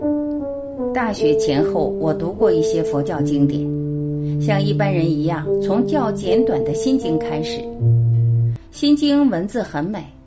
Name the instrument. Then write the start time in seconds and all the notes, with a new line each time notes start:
tuba
0.00 D4
0.39 C#4
0.77 B3
1.18 A3
1.55 G3
2.37 A3
3.13 D3
5.44 G3
6.26 A3
7.01 A#3
7.79 A#2